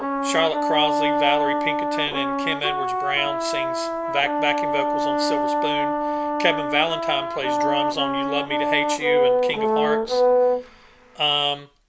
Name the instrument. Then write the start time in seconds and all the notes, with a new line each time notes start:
trombone
0.00 C#4
0.51 D4
2.12 C#4
2.63 F#4
3.16 E4
4.23 D4
6.88 E4
7.42 D4
7.94 C#4
8.47 D4
9.00 B3
9.55 A3
10.07 B3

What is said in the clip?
Charlotte Crossley, Valerie Pinkston, and Kim Edwards Brown sings back backing vocals on Silver Spoon. Kevin Valentine plays drums on "You Love Me to Hate You" and "King of Hearts." Um,